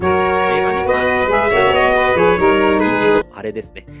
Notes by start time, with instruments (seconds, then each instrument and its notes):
0.00 tuba F#3, saxophone F#4, violin A#4, trumpet C#5
0.84 tuba B3, violin B4, trumpet D#5
1.27 tuba G#3, saxophone G#4, trumpet E5
1.49 tuba A#3, saxophone F#4, violin C#5
1.71 tuba B3, trumpet D#5
1.96 violin B4
2.14 tuba F3, saxophone G#4, trumpet C#5
2.37 tuba G3, saxophone D#4, violin A#4
2.79 tuba G#3, violin G#4, trumpet B4